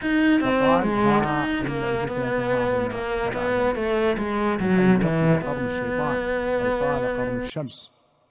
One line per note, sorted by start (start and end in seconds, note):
0.01 0.40 D#4
0.40 0.81 C4
0.81 1.23 G#3
1.24 1.65 D#4
1.67 2.08 A#3
2.08 2.90 B3
2.90 3.32 A#3
3.33 3.75 B3
3.75 4.16 A3
4.17 4.59 G#3
4.59 5.01 F#3
5.02 5.41 E3
5.41 7.49 B3